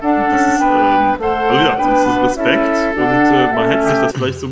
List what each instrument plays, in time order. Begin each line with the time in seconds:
0.00 clarinet D4, bassoon D4, oboe A4, flute F#5
0.29 bassoon C#4
0.58 bassoon B3, oboe B4, flute G5
1.18 bassoon A3, clarinet A4, oboe C5, flute F#5
1.77 bassoon B3, clarinet D4, oboe B4, flute G5
2.05 flute F#5
2.35 bassoon C#4, clarinet E4, oboe A4, flute E5
2.95 bassoon D4, clarinet D4, flute F#5
3.52 bassoon A3, clarinet C#4, flute E5
3.83 oboe G4